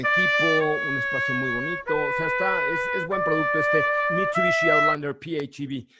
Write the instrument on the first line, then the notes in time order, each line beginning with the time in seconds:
trumpet
0.03 D5
0.60 C#5
1.86 B4
3.11 D5
4.34 E5